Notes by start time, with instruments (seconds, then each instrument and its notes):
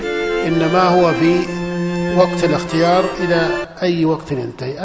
0.00 cello D4, viola F4, violin A4 F5
0.27 cello C4
0.48 cello A#3, violin D5 G5
0.98 cello C4, viola E4, violin C5
1.45 cello F3, viola F4, violin A5
2.66 cello E4, viola G4, violin A#5
2.79 violin C6
2.91 violin A#5
3.16 viola F4, cello F4, violin A5
3.44 violin D5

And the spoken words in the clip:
إنما هو في وقت الاختيار إلى أي وقت ينتهي.